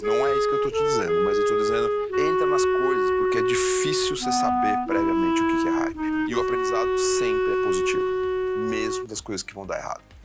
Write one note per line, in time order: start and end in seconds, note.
0.00 0.70 G#4
0.70 1.05 A4
1.05 2.09 G#4
2.09 4.18 F#4
4.18 4.86 B3
4.86 5.91 E4
5.94 6.29 D#4
6.30 9.06 F#4